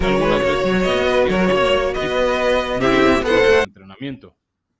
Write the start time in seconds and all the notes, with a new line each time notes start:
0.00 F#3 F#4 A#4 C#5
0.19 G#3 B4
0.42 A#3 C#5
0.64 F#3
0.82 B3 D#5
1.08 B4
1.28 F#3 A#4 C#5
1.47 A#3 C#5
1.94 B3 B4 D#5
2.79 C4 E4 G4 E5
3.22 B3 A4 C5 F#5
3.46 A3